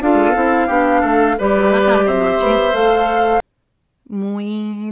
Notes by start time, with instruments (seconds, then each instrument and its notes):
0.00 bassoon D4, clarinet F4, oboe A4, flute F5
0.34 bassoon C4, clarinet E4
0.67 bassoon B3, clarinet D4, oboe G4
1.01 bassoon A3, oboe A4
1.38 bassoon G3, clarinet G4, oboe B4, flute D5
2.05 bassoon C4, oboe C5, flute E5
2.39 bassoon B3
2.72 bassoon A3, clarinet A4, flute F5